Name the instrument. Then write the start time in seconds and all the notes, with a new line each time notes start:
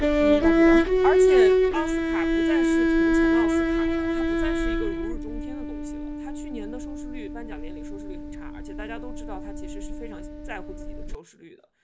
viola
0.00 D4
0.41 E4
0.86 F#4
1.72 E4
5.12 D4